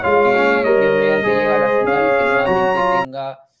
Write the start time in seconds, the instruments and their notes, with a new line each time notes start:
0.00 tuba G#3, trombone F4, horn C#5, trumpet F5
0.35 trombone C#4
0.63 tuba G3, trombone A#4, trumpet D#5
1.23 tuba G#3, trombone G#4, horn C5
1.83 tuba C#4, horn C#5, trumpet F5
2.45 tuba F#3, trombone F#4, trumpet A#5
2.75 trombone F4